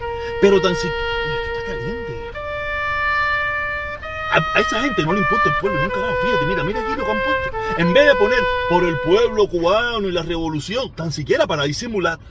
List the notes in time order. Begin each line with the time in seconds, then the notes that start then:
0.00 A#4
2.34 D5
4.01 D#5
5.08 D5
5.64 C5
5.88 B4
6.72 A4
6.96 C5
7.52 A4
7.79 B4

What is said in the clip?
Pero tan siquiera. Esto está caliente. A, esa gente no le importa el pueblo un carajo. Fíjate, mira, mira aquí lo que han puesto. En vez de poner por el pueblo cubano y la revolución, tan siquiera para disimular,